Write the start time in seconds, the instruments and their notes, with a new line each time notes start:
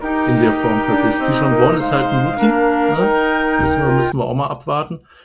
0.00 bassoon D#4, clarinet D#4, oboe G4, flute A#4
0.88 bassoon D4
1.19 bassoon C4, flute D#5
1.49 bassoon A#3
1.78 bassoon G#3, oboe C5, flute F5
2.36 bassoon A#3, clarinet D4, oboe A#4
2.94 bassoon D#3, clarinet D#4, flute G5
3.83 clarinet F4